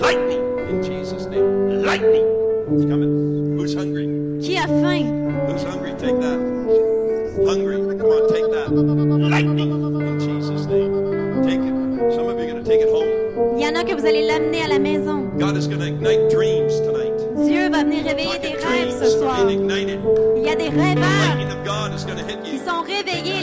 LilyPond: \new Staff \with { instrumentName = "tuba" } { \time 4/4 \tempo 4 = 90 b4 fis4 g4 a4 | d2. d'4 | cis'4 b4 a4 g4 | a4 d2. |
g4 c'4 ais4 a4 | ais4 a4 g4 d4 | a2 d'4 cis'4 | b8 a8 g4 a4 d4 | }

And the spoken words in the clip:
Lightning in Jesus' name. Lightning. It's coming. Who's hungry? Qui a faim? Who's hungry? Take that. Hungry. Come on, take that. Lightning in Jesus' name. Take it. Some of you are going to take it home. Il y en a que vous allez l'amener à la maison. God is going to ignite dreams tonight. Dieu va venir réveiller des rêves ce soir. Il y a des rêveurs qui sont réveillés.